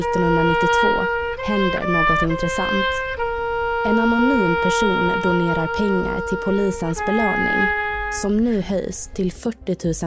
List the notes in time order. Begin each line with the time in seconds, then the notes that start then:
0.00 A#4
1.37 C5
1.80 D5
2.28 C5
3.17 A#4
6.96 G#4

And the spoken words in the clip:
1992 händer något intressant. En anonym person donerar pengar till polisens belöning som nu höjs till 40